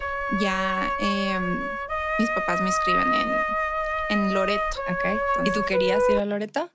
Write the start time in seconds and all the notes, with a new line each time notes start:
0.00 C#5
1.88 D#5
4.75 C#5
5.71 B4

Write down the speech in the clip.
ya eh, mis papás me inscriben en, en Loreto. Ok. ¿Y tú querías ir a Loreto?